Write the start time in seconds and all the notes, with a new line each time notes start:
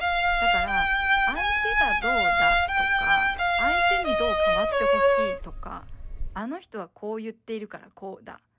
0.00 F5
0.67 G5
1.35 G#5
2.01 F5
2.68 G5
3.38 F5
4.04 D#5
4.71 C#5